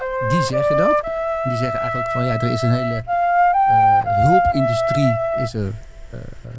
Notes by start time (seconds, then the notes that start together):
0.00 C5
0.51 D5
1.02 E5
3.06 F5
3.52 G5
4.04 F5
4.52 E5